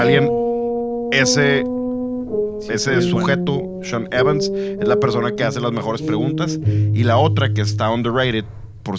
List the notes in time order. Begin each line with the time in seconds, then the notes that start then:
0.00 A#3
1.18 B3
2.30 G#3
2.90 F3
3.51 F#3
4.16 G3
4.77 G#3
5.39 C#3
5.99 D#3
6.63 G#2